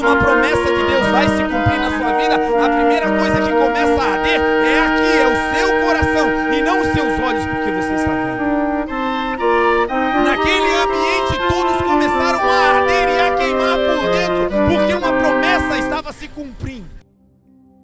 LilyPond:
<<
  \new Staff \with { instrumentName = "flute" } { \time 4/4 \tempo 4 = 120 ais'8 c''8 cis''4 dis''4 f''8 fis''16 gis''16 | fis''4 f''4 dis''4 f''4 | g''1~ | g''1~ |
g''4.~ g''16 a''4 ais''4 g''16~ | g''8 gis''16 ais''2 a''4~ a''16~ | a''8. g''4 f''4~ f''16 dis''8 d''8 | dis''4 d''4 c''2 | }
  \new Staff \with { instrumentName = "oboe" } { \time 4/4 f'4 ais'2 b'4 | ais'1~ | ais'1~ | ais'1~ |
ais'4.~ ais'16 c''4 d''4 dis''16~ | dis''4~ dis''16 cis''8 c''2 d''16~ | d''2~ d''8. c''4~ c''16~ | c''4 b'4 g'2 | }
  \new Staff \with { instrumentName = "clarinet" } { \time 4/4 cis'8 dis'8 f'4 dis'2~ | dis'4 d'4 dis'4. d'8 | dis'1~ | dis'1~ |
dis'2~ dis'8. f'4 dis'16~ | dis'16 f'8 g'2 f'4~ f'16~ | f'8. g'2.~ g'16 | gis'8 f'8 d'8 dis'16 f'16 dis'2 | }
  \new Staff \with { instrumentName = "bassoon" } { \time 4/4 ais4. gis8 g4 gis4 | dis4 ais4 g4 ais4 | dis1~ | dis2.~ dis8. dis'16~ |
dis'8. d'4 c'4 ais4 c'16~ | c'16 d'8 dis'4 e'4 f'8 e'8 d'16~ | d'16 c'8 b2 c'4~ c'16 | f4 g4 c2 | }
>>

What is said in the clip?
uma promessa de Deus vai se cumprir na sua vida, a primeira coisa que começa a arder é aqui, é o seu coração e não os seus olhos, porque você está vendo. Naquele ambiente, todos começaram a arder e a queimar por dentro, porque uma promessa estava se cumprindo.